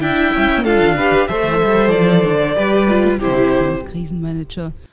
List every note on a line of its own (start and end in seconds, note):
0.00 0.32 D4
0.00 0.64 E4
0.00 0.63 E5
0.00 0.64 G5
0.32 0.64 C#4
0.63 1.28 D4
0.63 0.96 F4
0.63 0.95 A4
0.63 1.27 F5
0.96 1.29 G4
0.96 1.27 B4
1.27 1.61 A3
1.27 2.55 A4
1.27 2.55 C5
1.27 1.89 E5
1.62 1.93 G3
1.89 2.24 F3
1.89 3.16 D5
2.24 2.55 D3
2.55 3.18 G3
2.55 2.87 G4
2.55 3.18 B4
2.88 3.20 F4
3.18 3.82 C3
3.18 3.84 E4
3.18 3.82 G4
3.18 3.86 C5